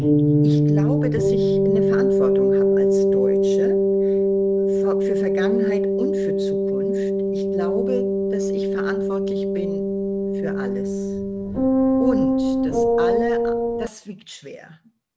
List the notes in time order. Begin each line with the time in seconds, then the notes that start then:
0.00 D3
1.16 G3
11.55 C4
12.72 A#3